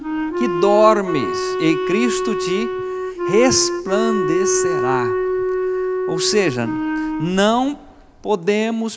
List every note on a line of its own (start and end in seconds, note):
0.00 0.30 D#4
0.30 1.00 F4
1.03 3.13 F#4
3.15 3.83 F4
3.83 6.60 F#4
6.60 7.30 D#4